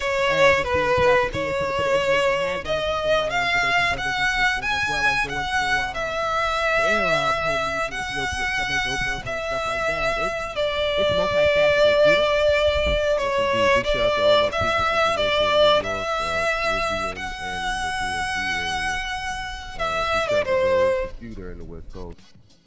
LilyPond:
\new Staff \with { instrumentName = "violin" } { \time 4/4 \tempo 4 = 91 cis''4 b'4 cis''2 | dis''4 f''4 fis''4 gis''4 | fis''4 e''2. | fis''2 e''2 |
d''1 | cis''4 d''4 e''4 d''4 | e''2 fis''2~ | fis''2 e''8. d''16 c''4 | }